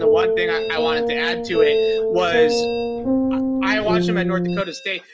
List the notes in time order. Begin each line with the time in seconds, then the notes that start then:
0.00 A3
0.75 A#3
1.52 A3
2.31 A#3
3.04 C4
3.87 F3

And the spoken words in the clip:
The one thing I, I wanted to add to it was I watched him at North Dakota State.